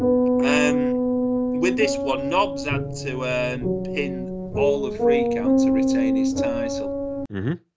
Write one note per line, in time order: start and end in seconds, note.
0.00 1.79 B3
1.79 2.69 C#4
2.71 3.62 C#3
3.62 4.53 F#3
4.54 4.99 G#3
4.99 5.43 A#3
5.43 6.34 C4
6.36 7.26 C#4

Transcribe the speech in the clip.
Um, with this one, Knobbs had to um, pin all of free count to retain his title, hmm